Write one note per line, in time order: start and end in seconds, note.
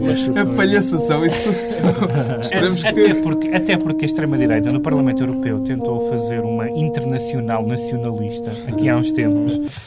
0.00 0.95 C4
0.95 2.88 A#3
2.91 4.35 D#4
4.35 4.84 D4
4.87 5.78 C4
5.78 8.69 A#3
8.71 9.19 D#4
9.19 9.68 D4